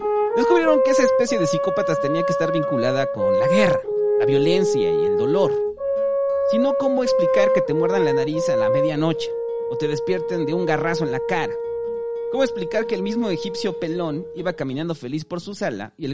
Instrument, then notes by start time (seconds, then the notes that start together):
horn
0.00 G#4
0.30 A#4
0.63 C5
1.26 C#5
3.17 C5
3.84 G#4
5.77 C#5
7.03 C5
7.65 A#4
8.32 C5
8.94 A#4